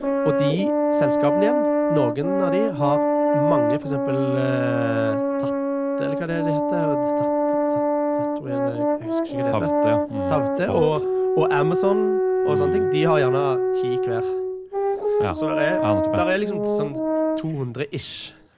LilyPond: \new Staff \with { instrumentName = "horn" } { \time 4/4 \tempo 4 = 110 cis'4 d'2. | cis'4 d'2 cis'4~ | cis'2.~ cis'8 d'8~ | d'2.~ d'8 cis'8 |
d'8 e'8 cis'8 d'4 cis'4 b8 | fis'1~ | fis'2. g'8 gis'8 | dis'2 gis4 dis'4 | }